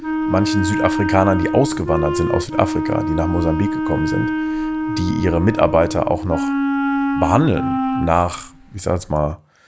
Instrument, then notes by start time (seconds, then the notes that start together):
clarinet
0.00 D#4
1.83 F4
2.48 D#4
6.27 C#4
7.51 C4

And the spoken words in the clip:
manchen Südafrikanern, die ausgewandert sind aus Südafrika, die nach Mosambik gekommen sind, die ihre Mitarbeiter auch noch behandeln nach, ich sage jetzt mal,